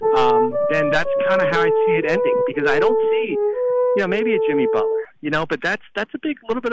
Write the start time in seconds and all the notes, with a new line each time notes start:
0.01 A4
0.51 D5
1.02 C#5
1.52 A4
2.01 B4
2.53 A4
3.29 G#4
3.52 B4
4.05 A4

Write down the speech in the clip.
Um, then that's kind of how I see it ending because I don't see, you know, maybe a Jimmy Butler, you know, but that's that's a big little bit